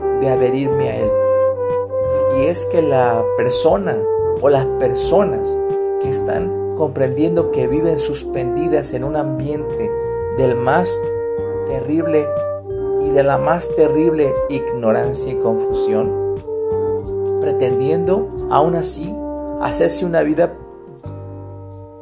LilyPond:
\new Staff \with { instrumentName = "horn" } { \time 4/4 \tempo 4 = 95 g'4 a'8 c''4 b'8 c''4 | b'2 a'4 g'4~ | g'2. a'4~ | a'4 f'4 dis'4 ais'4~ |
ais'2. d''4 | g'4 c''8 ais'4 c''8 ais'8 gis'8 | g'2 a'4 g'4~ | g'4 fis'4 d'2 | }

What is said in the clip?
de adherirme a él. Y es que la persona o las personas que están comprendiendo que viven suspendidas en un ambiente del más terrible y de la más terrible ignorancia y confusión, pretendiendo aún así hacerse una vida